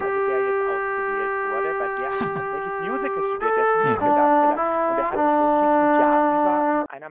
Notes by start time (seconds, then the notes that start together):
0.00 G4
3.40 A4
3.99 D4
4.56 E4
5.15 D4